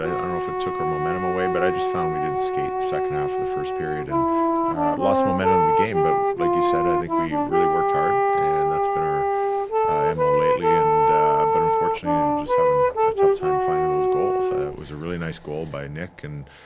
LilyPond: \new Staff \with { instrumentName = "saxophone" } { \time 4/4 \tempo 4 = 130 fis'1~ | fis'1~ | fis'8. e'4. d'8 c'4 a'16~ | a'8. g'4 f'4. e'8 d'16~ |
d'16 g'2.~ g'8.~ | g'4 a'4 b'4 a'4~ | a'2 d'4 b'4 | a'8 g'8 fis'2. | }